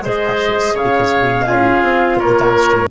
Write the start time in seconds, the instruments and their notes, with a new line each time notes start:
0.00 bassoon G#3, clarinet G#4, oboe C5, flute D#5
0.74 bassoon C#3, oboe C#5, flute F5
1.45 bassoon C#4, clarinet F4, oboe G#4
1.82 bassoon C4
2.19 bassoon A#3, oboe A#4, flute C#5